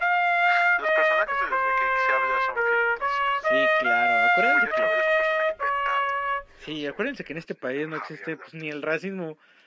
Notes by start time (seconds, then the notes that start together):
0.00 F5
0.82 D#5
1.27 C#5
1.50 C5
2.55 A#4
3.00 C#5
3.43 D#5
3.83 F5
4.70 D#5
5.59 C#5